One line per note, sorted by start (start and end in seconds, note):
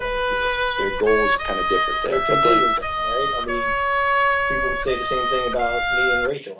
0.00 1.03 B4
1.05 1.38 C#5
1.38 2.08 D#5
2.11 2.80 E5
2.81 3.47 D#5
3.47 4.86 C#5
4.86 5.56 D#5
5.58 6.28 F5